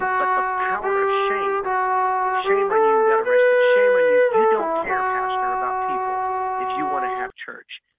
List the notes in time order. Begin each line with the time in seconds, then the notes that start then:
0.00 F#4
0.82 G4
1.64 F#4
2.44 G4
2.70 A4
3.24 B4
4.32 A4
4.58 E4
4.88 F#4